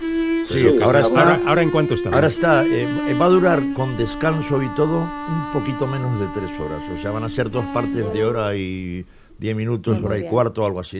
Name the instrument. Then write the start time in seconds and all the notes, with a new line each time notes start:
viola
0.00 E4
0.47 F4
2.36 E4
2.79 D4
3.29 C#4
3.79 D4
7.51 C#4
8.01 A3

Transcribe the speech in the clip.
Sí, ahora, está, ahora, en cuánto está. Ahora está, eh, va a durar con descanso y todo un poquito menos de tres horas. O sea, van a ser dos partes de hora y diez minutos, hora y cuarto, algo así.